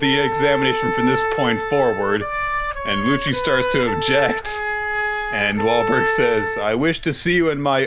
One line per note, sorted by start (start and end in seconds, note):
0.00 2.20 A4
2.20 2.74 D5
2.74 3.30 C#5
3.32 3.85 B4
3.85 4.41 A4
4.43 5.55 G#4
5.56 6.67 A4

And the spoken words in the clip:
the examination from this point forward, and Lucci starts to object. And Wahlberg says, I wish to see you in my